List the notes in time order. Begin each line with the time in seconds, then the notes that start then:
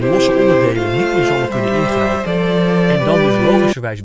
0.00 C3 E4 G4 C5
0.74 A3 F4 C5 F5
1.49 G3 G4 E5
2.24 F3 A4 D5
2.98 G3 G4 B4
3.37 F4